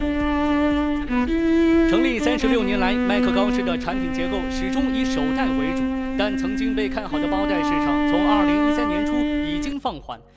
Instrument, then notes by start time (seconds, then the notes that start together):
viola
0.00 D4
1.08 B3
1.27 E4
2.19 D4
2.39 C4
2.58 B3
3.89 C4
7.11 D4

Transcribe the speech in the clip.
成立三十六年来，麦克高士的产品结构始终以手袋为主，但曾经被看好的包袋市场从二零一三年初已经放缓。